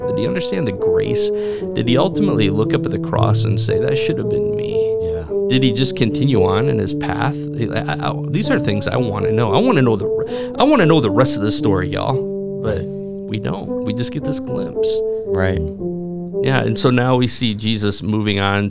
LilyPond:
\new Staff \with { instrumentName = "tuba" } { \time 4/4 \tempo 4 = 114 b4. a8 gis4 fis8 e8 | d4 e4 a,4 a4 | gis4 a4 g4 fis8 d8 | a4 d2. |
d'8 cis'8 b8 a8 g4 a8 b8 | cis'8 a8 d'4 d4 g4~ | g2 b4 c'8 b8 | a4 g4 f4 g4 | }